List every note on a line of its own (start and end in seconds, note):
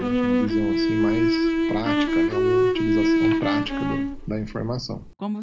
0.00 0.45 B3
0.49 1.84 E4
1.84 2.07 D4
2.07 2.29 E4
2.31 2.74 F#4
2.74 3.42 E4
3.42 3.64 D4
3.68 4.13 C#4